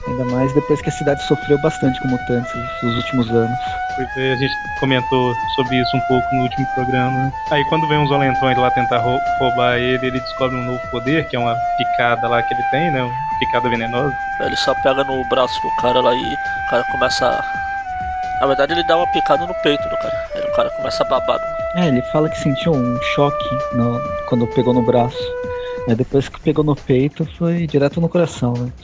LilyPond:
\new Staff \with { instrumentName = "flute" } { \time 4/4 \tempo 4 = 74 b'4 fis''2 e''4 | fis''4 gis''4 a''4 f''4 | g''4 a''4 g''4 f''4 | e''2 f''4 g''4 |
a''4 g''2 a''4 | g''2 fis''4 g''4 | e''4 d''8 e''2~ e''8 | d''2 a'4 b'4 | }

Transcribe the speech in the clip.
Ainda mais depois que a cidade sofreu bastante com mutantes nos últimos anos. É, a gente comentou sobre isso um pouco no último programa. né? Aí quando vem uns olentões lá tentar rou- roubar ele, ele descobre um novo poder, que é uma picada lá que ele tem, né? Uma picada venenosa. Ele só pega no braço do cara lá e o cara começa a. Na verdade ele dá uma picada no peito do cara. Aí o cara começa a babar. no- É, ele fala que sentiu um choque no- quando pegou no braço. Aí depois que pegou no peito, foi direto no coração, né?